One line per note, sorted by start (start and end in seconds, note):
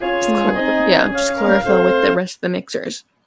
0.00 0.53 C#4
0.00 0.55 F4
0.00 1.36 G#4
0.00 0.52 C#5
0.52 1.08 C4
0.52 1.07 D#4
0.52 1.07 D#5
1.07 1.61 C#4
1.07 1.62 C#4
1.13 2.17 F5
1.36 1.63 A#4
1.64 2.17 A3
1.64 2.17 C4
1.64 2.17 C5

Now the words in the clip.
Just chlorophyll. Yeah, just chlorophyll with the rest of the mixers.